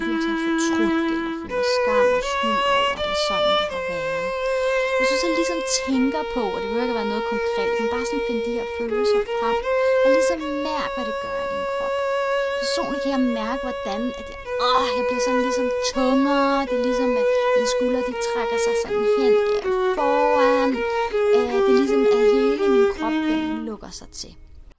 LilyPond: \new Staff \with { instrumentName = "violin" } { \time 4/4 \tempo 4 = 81 e'2 b'4 cis''4 | d''4 c''2. | ais'1 | gis'8 ais'8 c''4 cis''2~ |
cis''2.~ cis''8 b'8~ | b'4. cis''4 b'4.~ | b'8 ais'4 gis'4 fis'8 b'4 | ais'8 gis'8 g'8 gis'4 g'8 dis'4 | }